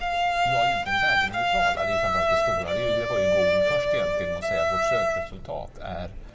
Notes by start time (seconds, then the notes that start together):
0.00 F5
0.85 G5
1.33 F5
1.76 E5
2.67 D5
4.41 E5